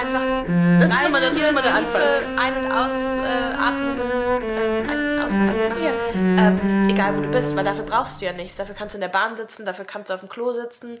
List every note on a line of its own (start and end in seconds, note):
0.00 0.44 C4
0.47 0.91 F3
0.91 1.11 F4
1.11 1.33 E4
1.38 1.57 D4
1.57 1.77 C4
1.77 2.20 A#3
2.23 3.54 C4
3.54 3.97 C#4
3.97 4.41 B3
4.41 4.85 A3
4.85 5.29 D4
5.29 5.51 G3
5.51 5.70 A3
5.70 6.13 A#3
6.13 6.57 F#3
6.59 7.03 G3
7.03 7.90 D3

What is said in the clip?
einfach Das ist schon mal- das ist schon mal der Anfang. Ein- und Ausatmungen, äh, Ein- Ausatmung machen. Ja. Ähm, egal wo du bist, weil dafür brauchst du ja nichts. Dafür kannst du in der Bahn sitzen, dafür kannst du auf dem Klo sitzen.